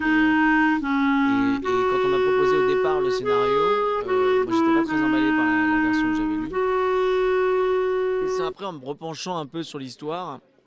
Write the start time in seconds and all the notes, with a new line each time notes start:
0.00 D#4
0.80 C#4
1.62 F#4
3.22 G#4
4.04 F#4
4.46 E4
4.85 D#4
6.50 F#4